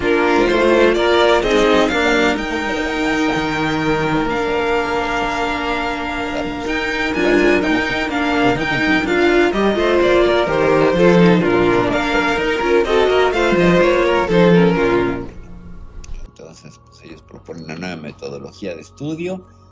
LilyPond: <<
  \new Staff \with { instrumentName = "violin" } { \time 4/4 \tempo 4 = 126 ais'4 c''4 d''4 dis''4 | f''4 g''2.~ | g''4 f''2.~ | f''2 g''4 gis''4 |
g''4 f''4 g''4 f''4 | dis''4 d''4 c''2 | ais'4 f''4 ais'4 dis''4 | f''8 dis''8 cis''4 c''8 ais'4. | }
  \new Staff \with { instrumentName = "violin" } { \time 4/4 f'2 ais'4 gis'4 | ais'1~ | ais'1~ | ais'1~ |
ais'1~ | ais'8 c''4 ais'4. a'4 | f'4 ais'2 a'8 ais'8 | c''4. ais'8 a'4 f'4 | }
  \new Staff \with { instrumentName = "viola" } { \time 4/4 d'4 f'2 dis'4 | ais4 dis'2.~ | dis'4 d'2.~ | d'2 dis'4 f'4 |
dis'4 d'4 dis'4 f'4 | g'8 f'4. g'4 f'8 dis'8 | d'2 dis'8 f'8 fis'4 | f'2 dis'8 cis'4. | }
  \new Staff \with { instrumentName = "cello" } { \time 4/4 ais4 a4 ais4 c'4 | d'4 dis'2 dis4~ | dis4 ais2.~ | ais2 dis'4 d'4 |
dis'4 ais4 dis'4 d'4 | g8 a8 ais4 dis4 f4 | ais,4 ais4 dis'8 cis'8 c'8 ais8 | a8 f8 ais4 f4 ais,4 | }
>>